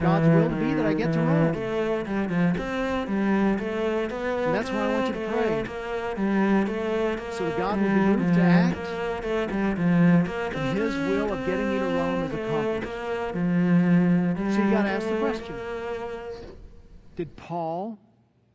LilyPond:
\new Staff \with { instrumentName = "cello" } { \time 4/4 \tempo 4 = 117 e4 dis4 e4 a4 | g8 f8 c'4 g4 a4 | b4 c'4 a4 ais4 | g4 a4 ais4 g4 |
f4 ais4 a8 g8 f4 | ais8 c'8 cis'4 c'2 | a4 ais4 f2 | g4 a4 ais2 | }